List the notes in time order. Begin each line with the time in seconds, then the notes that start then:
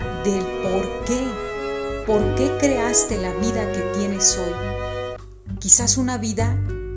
0.00 B3 F#4 D#5
0.50 A#3
1.02 G#3 G#4 E5
1.53 C#4
2.06 B3 D#4 F#4 D#5
2.58 E4 G#4
3.09 F#3 F#4 A#4 C#5
4.13 B3 B4 D#5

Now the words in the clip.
del por qué. por qué creaste la vida que tienes hoy. Quizás una vida